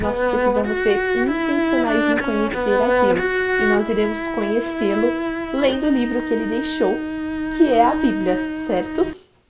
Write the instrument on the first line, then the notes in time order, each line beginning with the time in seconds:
cello
0.02 B3
0.64 F#4
1.27 E4
1.86 D4
2.19 C#4
2.53 B3
3.18 F#4
3.78 E4
5.71 D#4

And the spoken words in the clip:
Nós precisamos ser intencionais em conhecer a Deus e nós iremos conhecê-lo lendo o livro que ele deixou, que é a Bíblia, certo?